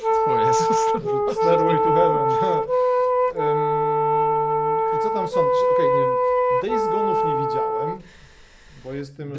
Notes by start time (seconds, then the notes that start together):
0.00 A4
1.00 G#4
1.33 A4
2.66 B4
3.33 A4
5.31 B4
6.65 A4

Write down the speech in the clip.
O Jezus. Stairway to Heaven. um, I co tam są? Okej, okay, nie wiem. Days Gone'ów nie widziałem, bo jestem już...